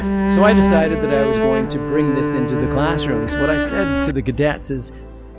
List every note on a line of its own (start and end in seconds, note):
0.00 0.82 G3
0.84 1.64 A3
1.64 3.28 D3
3.29 3.68 D4
3.68 4.09 C#4